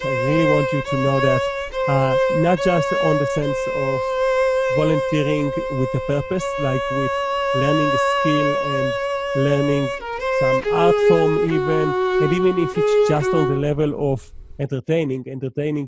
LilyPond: \new Staff \with { instrumentName = "violin" } { \time 4/4 \tempo 4 = 141 c''2 cis''2 | c''2 cis''2 | c''1~ | c''2. cis''4~ |
cis''1~ | cis''2.~ cis''8 ais'8 | c''4 gis'2 fis'4~ | fis'2 gis'4 fis'4 | }